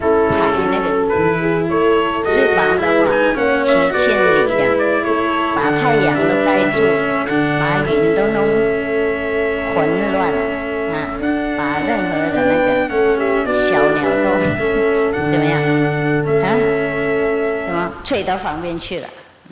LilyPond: <<
  \new Staff \with { instrumentName = "trumpet" } { \time 4/4 \tempo 4 = 107 a'2 b'4 cis''4 | dis''4 e''8 gis''8 fis''8 e''8 d''4 | e''8 d''8 cis''4 fis''4 e''4~ | e''4 fis''4 e''2~ |
e''1 | fis''2 g''4 fis''8 e''8 | d''4 e''2 fis''4~ | fis''4 e''2. | }
  \new Staff \with { instrumentName = "horn" } { \time 4/4 e'4 fis'8 a'4 gis'8 a'4~ | a'4 b'4 cis''4 b'4~ | b'4 a'2 b'4 | a'1~ |
a'1~ | a'2 b'4 a'8 g'8 | fis'4 b'4 a'2~ | a'1 | }
  \new Staff \with { instrumentName = "cello" } { \time 4/4 cis'2 e'2 | fis'4 e'8 dis'8 cis'4 fis'4 | e'2 d'2 | cis'4 d'4 cis'2~ |
cis'1 | d'2. cis'4 | d'2 cis'4 d'4~ | d'4 cis'2. | }
  \new Staff \with { instrumentName = "tuba" } { \time 4/4 a8 gis8 fis4 e4 a4 | gis8 fis8 gis4 ais4 b8 a8 | gis4 a4 d4 g4 | a4 d4 a2~ |
a1 | d'4 cis'4 b4 a4 | b8 a8 g4 a4 d4~ | d4 a2. | }
>>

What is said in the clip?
拍那个翅膀的话，七千里这样子，把太阳都盖住了，把云都弄混乱了。啊，把任何的那个小鸟都怎么样？啊，怎么吹到旁边去了？